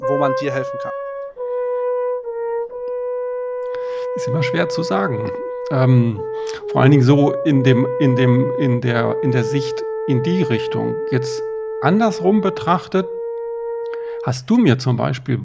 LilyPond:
\new Staff \with { instrumentName = "horn" } { \time 4/4 \tempo 4 = 134 c''4 cis''2 b'4~ | b'4 ais'4 b'2~ | b'1~ | b'4.~ b'16 a'4 gis'4 cis''16~ |
cis''8. b'2. a'16~ | a'1~ | a'1~ | a'4 ais'2. | }